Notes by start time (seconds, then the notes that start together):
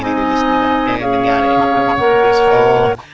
0.00 C4 D#4 D#5 G#5
0.98 C#4 G#4 C#5 F5
1.95 A#3 A#4 F#5